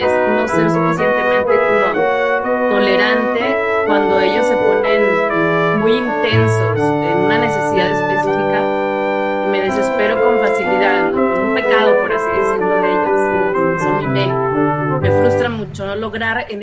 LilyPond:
<<
  \new Staff \with { instrumentName = "trumpet" } { \time 4/4 \tempo 4 = 124 b'4. cis''8 dis''4 e''4 | fis''4 dis''2 e''4 | fis''2 e''4 d''4 | cis''2 fis''2 |
a''4 g''2.~ | g''4 f''2 e''4~ | e''8 d''8 c''4 d''8 c''8 b'4 | c''4 b'8 a'4. g'4 | }
  \new Staff \with { instrumentName = "horn" } { \time 4/4 fis'4 gis'8 ais'8 b'2 | cis''4 b'2 a'4~ | a'4 b'2 gis'4 | a'1~ |
a'4 b'2. | c''2 g'4. a'8 | b'4 a'2 g'4~ | g'8 fis'8 g'4. fis'8 d'4 | }
  \new Staff \with { instrumentName = "trombone" } { \time 4/4 dis'4 e'4 fis'4 gis'4 | fis'2. e'4 | d'2 e'2~ | e'8 d'8 e'4 d'2~ |
d'1 | e'2 d'4 c'4 | b4 e'4 d'2 | c'8 d'8 e'4 d'8. c'16 b4 | }
  \new Staff \with { instrumentName = "tuba" } { \time 4/4 b4 e4 b4 ais8 gis8 | ais4 b2 cis'4 | d'8 cis'8 b8 a8 gis4 e4 | a4 a,4 d2 |
fis4 g2. | c'8 b8 a4 b4 c'4 | gis4 a8 g8 fis4 g8 fis8 | e8 d8 c4 d4 g,4 | }
>>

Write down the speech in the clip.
es no ser suficientemente como tolerante cuando ellos se ponen muy intensos en una necesidad específica. Me desespero con facilidad, ¿no? Con un pecado, por así decirlo, de ellos. eso a mí me, me frustra mucho, no lograr en